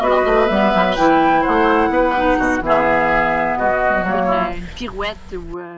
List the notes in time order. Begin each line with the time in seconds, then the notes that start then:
0.00 B3 F#4 B4 D#5
0.25 A3
0.47 G3 B3 E5
0.74 F#3
0.95 E3 E4 G5
1.41 C5 F#5
1.48 A3
1.89 B3 B4
2.15 D#4
2.38 B2 F#4
2.61 E3 B3 G#4 E5
3.56 B2 F#4 D#5
4.03 F#3 A#3 C#5
4.26 E4